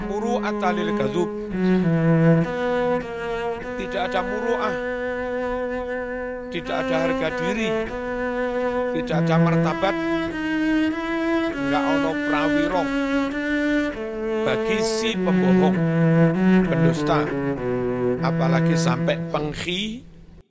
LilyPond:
\new Staff \with { instrumentName = "cello" } { \time 4/4 \tempo 4 = 99 gis2~ gis8 fis8 e4 | b4 ais4 b2~ | b2. c'4 | b8 a8 b2 e4 |
e'4 dis'4 e'4 cis'4 | d'4 cis'4 d'4 a4~ | a4 fis4 e4 fis8 e8 | d8 cis8 b,4 e2 | }